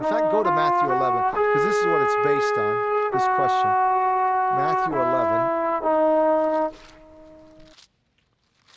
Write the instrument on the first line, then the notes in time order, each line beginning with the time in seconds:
trombone
0.00 D#4
0.44 F4
0.88 F#4
1.35 G#4
3.12 F#4
4.93 E4
5.82 D#4